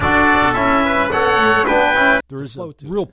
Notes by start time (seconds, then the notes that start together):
0.00 D4 F#4 A4 D5
0.53 C#4 E4 E5
0.84 B4
1.11 B3 A4 C#5 F#5
1.37 A3
1.66 B3 D4 B4 G5
1.94 C#4 E4